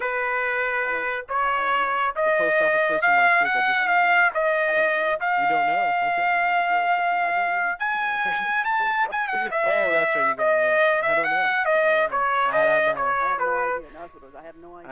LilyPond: \new Staff \with { instrumentName = "trumpet" } { \time 4/4 \tempo 4 = 139 b'2. cis''4~ | cis''4 dis''2 f''4 | fis''4 f''4 dis''2 | f''1~ |
f''2 gis''2 | a''4 gis''8 fis''8 e''2 | dis''4. e''8 fis''4 dis''4 | cis''4 dis''4 cis''4 b'4 | }